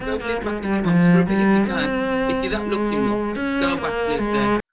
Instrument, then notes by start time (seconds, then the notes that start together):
cello
0.00 C4
0.20 A#3
0.42 G#3
0.63 G3
0.84 F3
1.26 G3
1.66 C4
2.52 G#3
3.35 C#4
3.77 A#3
4.18 G#3